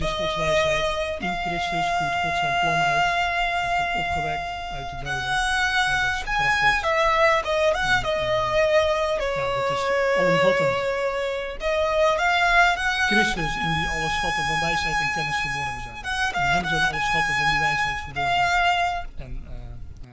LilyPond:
\new Staff \with { instrumentName = "violin" } { \time 4/4 \tempo 4 = 101 dis''2 f''2~ | f''1~ | f''8 fis''2 gis''4 e''8~ | e''8 dis''8 fis''8 dis''2 cis''8~ |
cis''2.~ cis''8 dis''8~ | dis''8 f''4 fis''4 gis''4.~ | gis''2. fis''8 f''8 | fis''8 gis''2 f''4. | }